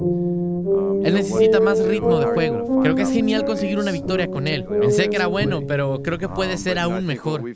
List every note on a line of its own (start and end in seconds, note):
0.00 0.64 F3
0.64 1.31 G3
1.34 2.01 A3
2.01 2.68 A#3
2.68 3.34 C4
3.34 4.02 C#4
4.06 4.68 F#3
4.68 5.35 G#3
5.40 6.07 C#3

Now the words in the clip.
Um, él necesita más ritmo de juego. Creo que es genial conseguir una victoria um, con él. Pensé que era bueno, pero creo que puede um, ser aún mejor.